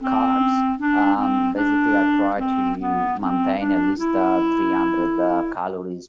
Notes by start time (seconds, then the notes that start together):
0.00 C4
0.78 D4
1.16 C4
1.54 D4
2.36 C4
2.79 B3
3.20 C4
3.56 D4
3.97 E4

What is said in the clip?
carbs. Um, basically, I tried to maintain at least uh, 300 uh, calories